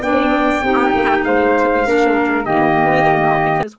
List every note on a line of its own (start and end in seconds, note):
0.00 0.61 B3
0.00 0.62 D4
0.00 0.64 D5
0.00 1.23 G5
0.62 0.92 C4
0.62 1.84 D#4
0.62 1.24 G4
0.94 1.23 A#3
1.23 1.84 G#3
1.23 1.86 C5
1.23 2.45 F5
1.84 2.45 A#3
1.84 2.45 D4
1.84 2.46 A#4
2.45 3.63 D#3
2.45 3.63 A#3
2.45 3.63 G4
2.45 3.63 D#5